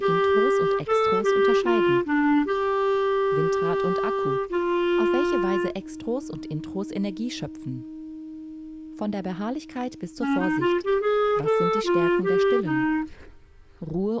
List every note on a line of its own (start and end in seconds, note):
0.00 0.82 G4
0.86 1.23 A4
1.23 1.63 G4
1.63 2.04 F4
2.04 2.45 D4
2.45 4.49 G4
4.50 5.72 F4
5.72 10.19 D#4
10.19 10.39 C#4
10.39 10.59 D#4
10.60 10.80 F4
10.84 11.00 G4
11.00 11.41 G#4
11.43 11.83 A4
11.83 12.22 F4
12.22 12.63 G4
12.63 13.04 D#4